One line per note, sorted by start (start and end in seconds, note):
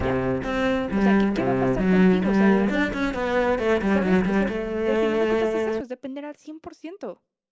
0.00 0.42 C3
0.43 0.88 C4
0.91 1.36 G3
1.38 1.77 C3
1.77 2.22 F#3
2.24 2.69 G3
2.69 2.91 D4
2.93 3.14 C#4
3.14 3.58 B3
3.58 3.81 A3
3.81 4.02 G3
4.02 4.24 F#3
4.25 4.47 G3
4.48 5.81 A3